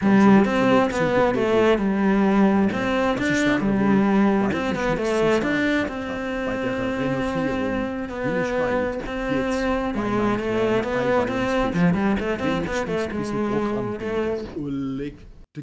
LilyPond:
\new Staff \with { instrumentName = "cello" } { \time 4/4 \tempo 4 = 133 g4 c'4 b4 a4 | g2 c'4 d'4 | g2 c'8 b8 a4 | d'4 c'2.~ |
c'2 b2 | c'2 gis4 a4 | b4 c'4 f8 g8 a8 c'8 | b8 a8 gis2 a4 | }